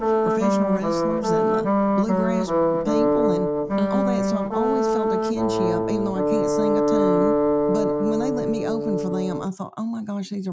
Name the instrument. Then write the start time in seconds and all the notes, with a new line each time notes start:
bassoon
0.00 A3
0.39 G3
0.81 E3
1.21 A3
1.63 G3
2.07 F#3
2.45 E3
2.84 D3
3.68 G3
4.49 A3
5.35 A2
6.13 D3